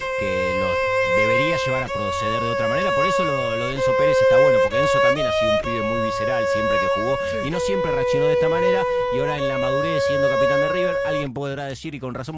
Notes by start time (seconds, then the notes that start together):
0.00 C5
1.87 C#5
3.76 C5
4.70 C#5
5.15 D#5
5.63 C#5
7.52 B4
9.37 C#5